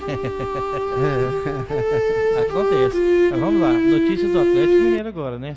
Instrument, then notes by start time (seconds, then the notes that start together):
viola
0.00 G4
1.69 A4
2.50 G4
2.92 F4
3.33 E4
4.16 F4